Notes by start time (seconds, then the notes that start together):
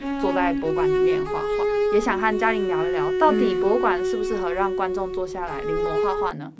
0.00 C#4
0.64 F#4
1.25 G#4
2.09 F#4
5.47 G#4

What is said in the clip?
坐在博物馆里面画画，也想和嘉玲聊一聊，到底博物馆适不适合让观众坐下来临摹画画呢？